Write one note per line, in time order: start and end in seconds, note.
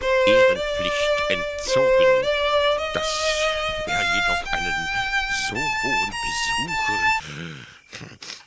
0.01 0.55 C5
0.55 1.66 D5
1.67 2.22 C5
2.22 2.78 D5
2.78 3.87 D#5
3.87 4.42 F5
4.45 5.54 G5
5.54 6.10 A5
6.11 6.67 A#5
6.67 7.20 A5